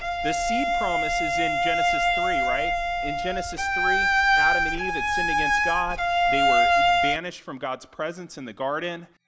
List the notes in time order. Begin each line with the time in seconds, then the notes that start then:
0.00 F5
3.56 G5
4.78 G#5
5.97 F5